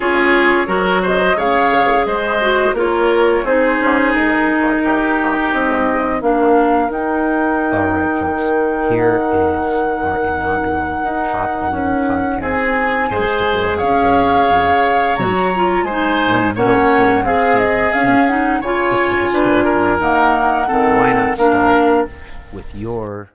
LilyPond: <<
  \new Staff \with { instrumentName = "flute" } { \time 4/4 \tempo 4 = 87 cis''4. dis''8 f''4 dis''4 | cis''4 c''4 ais'2 | dis''4 f''4 g''2~ | g''4 fis''2.~ |
fis''2 gis''2 | f''2 ais''4 gis''4 | fis''4 f''8 dis''8 f''8 fis''8 gis''4~ | gis''4 fis''2 f''4 | }
  \new Staff \with { instrumentName = "oboe" } { \time 4/4 gis'4 ais'8 c''8 cis''4 c''4 | ais'4 gis'2 g'4~ | g'4 ais'2.~ | ais'1~ |
ais'2 gis'4 c''4 | cis''2. c''4 | cis''4 gis'2 cis''4 | b'8 ais'4. a'4 ais'4 | }
  \new Staff \with { instrumentName = "clarinet" } { \time 4/4 f'4 fis'4 gis'4. fis'8 | f'4 dis'2.~ | dis'4 d'4 dis'2~ | dis'1~ |
dis'2. gis'4~ | gis'2 fis'8 f'8 dis'4 | cis'4 gis'4 cis'8 dis'8 f'4~ | f'4 ais4 c'4 d'4 | }
  \new Staff \with { instrumentName = "bassoon" } { \time 4/4 cis'4 fis4 cis4 gis4 | ais4 c'8 cis'8 dis'2 | c'4 ais4 dis'2 | dis1 |
dis'4 cis'4 c'4 gis4 | cis'4 cis4 fis4 gis4 | ais4 c'4 cis'4 cis4 | d'4 dis'4 dis4 ais4 | }
>>